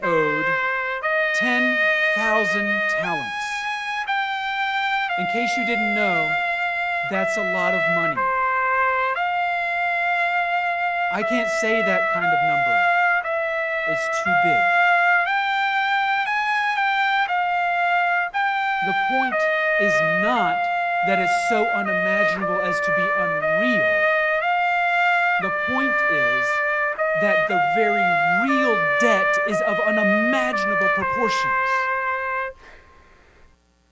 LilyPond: \new Staff \with { instrumentName = "trumpet" } { \time 4/4 \tempo 4 = 59 c''4 dis''2 gis''4 | g''4 f''2 e''4 | c''4 f''2 e''4 | f''4 e''4 f''4 g''4 |
gis''8 g''8 f''4 g''4 dis''4 | f''4. dis''8 d''4 dis''4 | f''4 d''4. dis''8 f''4 | d''4 dis''4 d''8 c''4. | }